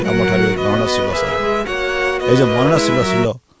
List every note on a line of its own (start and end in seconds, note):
0.00 0.54 F#3
0.00 1.11 F#4
0.00 0.56 A#4
0.00 0.56 F#5
0.55 1.09 B3
0.55 1.64 B4
0.55 1.10 D#5
1.12 1.38 A#3
1.12 1.63 G#4
1.12 1.65 E5
1.38 1.65 G#3
1.63 2.20 A#3
1.63 2.71 F#4
1.63 2.19 C#5
1.63 2.19 F#5
2.19 2.47 B3
2.19 3.00 B4
2.19 2.73 D#5
2.47 2.72 A#3
2.71 2.99 G#3
2.71 2.98 E4
2.71 3.25 E5
3.00 3.25 F#3
3.00 3.25 F#4
3.00 3.25 A#4